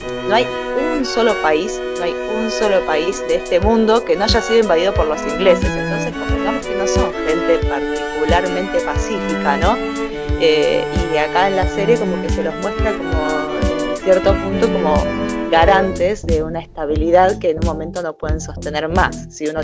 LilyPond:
<<
  \new Staff \with { instrumentName = "violin" } { \time 4/4 \tempo 4 = 120 dis''4. e''8 fis''4 dis''4~ | dis''1~ | dis''16 fis''4 dis''4 e''4 gis''8.~ | gis''16 fis''8 e''8 d''4 e''4 fis''8.~ |
fis''2~ fis''16 e''4.~ e''16~ | e''16 fis''2.~ fis''8.~ | fis''4 e''4 fis''4 d''4 | e''4 d''2 cis''4 | }
  \new Staff \with { instrumentName = "violin" } { \time 4/4 b'2 cis''4 b'4~ | b'1~ | b'16 cis''4 b'2~ b'8.~ | b'16 cis''4 b'4 a'4.~ a'16~ |
a'4~ a'16 b'2 a'8.~ | a'1~ | a'4. g'8 fis'2 | e'4 a'4 e'2 | }
  \new Staff \with { instrumentName = "viola" } { \time 4/4 fis'1~ | fis'1~ | fis'2~ fis'16 b4 e'8 d'16~ | d'16 cis'4 fis'4 e'4 d'8.~ |
d'2.~ d'16 cis'8.~ | cis'16 d'2.~ d'8.~ | d'4. cis'4. d'4 | cis'2 b4 a4 | }
  \new Staff \with { instrumentName = "cello" } { \time 4/4 b,4 b4 ais4 b4~ | b1~ | b16 ais4 b8 a8 gis8 fis8 e8.~ | e16 a4 b4 cis'4 d'8.~ |
d'8. cis'8 b8 a8 g4 a8.~ | a16 d2.~ d16 e8 | fis8 g8 a4 ais4 b4 | cis'4 fis4 gis4 a4 | }
>>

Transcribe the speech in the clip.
no hay un solo país, no hay un solo país de este mundo que no haya sido invadido por los ingleses. Entonces, convengamos que no son gente particularmente pacífica, ¿no? Eh, y acá en la serie como que se los muestra como en cierto punto como garantes de una estabilidad que en un momento no pueden sostener más, si uno